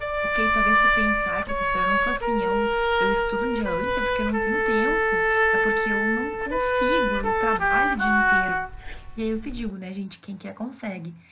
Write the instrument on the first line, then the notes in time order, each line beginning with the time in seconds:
oboe
0.00 D5
1.47 C#5
2.20 A#4
3.64 B4
4.32 A4
6.50 B4
7.23 A4
7.59 G4
7.98 F#4